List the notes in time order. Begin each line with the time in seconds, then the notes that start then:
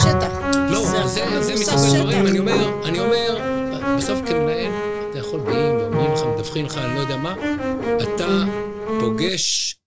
0.00 F#3
0.41 C#4
0.84 F#3
1.28 G#3
1.70 C#3
2.09 G3
2.55 G#3
2.95 A#3
3.38 C4
3.81 C#4
4.02 C4
4.23 A#3
4.63 G#3
5.51 A#3
5.93 D#3
6.73 D#4
7.41 D4
7.58 C4
7.83 A#3
8.02 G#3
8.24 G3
8.44 G#3
8.86 A3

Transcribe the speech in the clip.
שטח. לא, זה, זה, זה מסוג שטח. הדברים, אני אומר, אני אומר, בסוף כמנהל, אתה יכול, באים ואומרים לך, מדווחים לך, אני לא יודע מה, אתה פוגש,